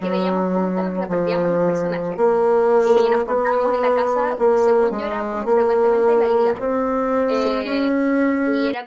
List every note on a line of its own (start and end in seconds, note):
0.00 1.08 F#3
1.08 2.16 F3
2.16 3.25 A#3
3.27 4.36 B3
4.38 4.90 A#3
4.90 5.45 G#3
5.45 6.54 A#3
6.60 7.65 C4
7.65 8.74 C#4